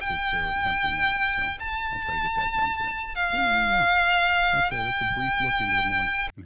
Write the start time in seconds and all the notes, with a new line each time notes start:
0.00 G5
1.59 A5
3.15 F5
4.70 G5